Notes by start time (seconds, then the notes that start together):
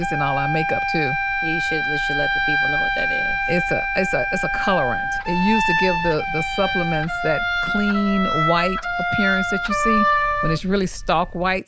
0.00 G5
5.25 A5
6.18 G5
7.07 F5
7.93 E5
8.82 F5
9.69 D5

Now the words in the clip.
It's in all our makeup too. you should you should let the people know what that is. It's a it's a it's a colorant. It used to give the the supplements that clean white appearance that you see when it's really stalk white.